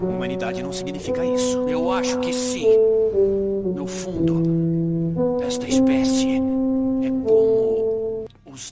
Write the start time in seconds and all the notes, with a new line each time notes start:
0.00 F#3
1.06 B3
2.60 A3
3.12 G3
3.63 F#3
4.15 E3
5.16 B3
5.69 C4
7.24 A3